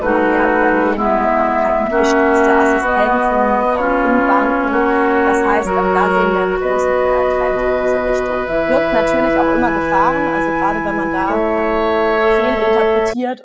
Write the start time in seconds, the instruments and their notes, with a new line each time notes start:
0.00 bassoon A3, clarinet D#4, oboe F#4, flute B4
0.96 bassoon G#3, clarinet B3, oboe E4, flute E5
1.90 bassoon A#3, clarinet C#4, oboe F#4
2.80 bassoon B3, clarinet B3, flute D#5
3.77 clarinet C#4, oboe F4, flute C#5
4.71 bassoon A#3, oboe F#4
5.64 bassoon F#3, clarinet F#4, oboe A#4
6.60 bassoon B3, oboe B4, flute D#5
7.53 bassoon B2
8.46 bassoon E3, clarinet E4, flute E5
9.39 flute G#5
11.26 bassoon A3, oboe C#5, flute E5
12.19 clarinet A4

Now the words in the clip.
immer mehr übernehmen, ähm, KI-gestützte Assistenzen ähm, in Banken. Das heißt, ähm, da sehen wir einen großen äh, Trend in diese Richtung. Birgt natürlich auch immer Gefahren. Also gerade wenn man da ähm, fehlinterpretiert